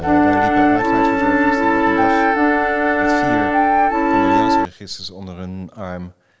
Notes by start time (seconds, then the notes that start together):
0.00 D4 A4 F#5
0.78 C#4 E4 A5
1.17 D4
1.56 E4
1.96 G5
2.35 D4 F#5
3.52 G5
3.89 C#4 E4 A5